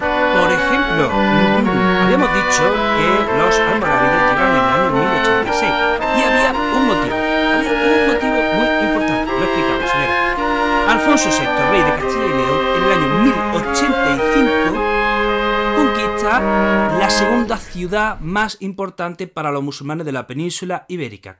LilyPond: <<
  \new Staff \with { instrumentName = "oboe" } { \time 4/4 \tempo 4 = 110 b'4 fis''4 b'4 cis''4 | d''4 e''4 c''4 d''4 | e''4 fis''4 g''4 a''4 | ais''4 g''4 gis''4 g''4~ |
g''8 gis''8 ais''4 gis''4 ais''4 | g''2 dis''2~ | dis''4 f''4 g''4 gis''4 | dis''2 cis''4 c''4 | }
  \new Staff \with { instrumentName = "oboe" } { \time 4/4 fis'2 b'4 ais'4 | b'2 a'4 g'4~ | g'4 a'4 ais'4 c''4 | ais'1~ |
ais'4 c''2 ais'4~ | ais'8 c''8 d''4 c''2~ | c''4 cis''8 f''8 dis''8 cis''8 c''4~ | c''2 ais'4 gis'4 | }
  \new Staff \with { instrumentName = "trombone" } { \time 4/4 d'4 cis'4 d'4 fis'4~ | fis'4 e'2 d'4 | c'2 d'4 dis'4 | f'4 dis'4 ais4 dis'4~ |
dis'4 g'4 f'2 | dis'4 d'4 g'2 | gis'4. c''8 ais'4 gis'4~ | gis'2 dis'2 | }
  \new Staff \with { instrumentName = "cello" } { \time 4/4 b4. a8 g4 fis4 | b4 gis4 a4 b4 | c'4 a4 ais4 c'4 | d'4 dis'4 d'4 dis'4~ |
dis'4 e'4 f'4 d'4 | dis'4 b4 c'2 | gis4 cis'4 dis'4 gis4~ | gis2 g4 gis4 | }
>>